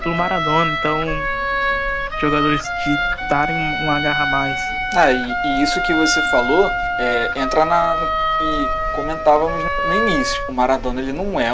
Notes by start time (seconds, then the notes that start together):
0.00 E5
1.06 C#5
2.10 D#5
2.63 F5
3.17 F#5
5.28 F5
7.36 D#5
9.45 C#5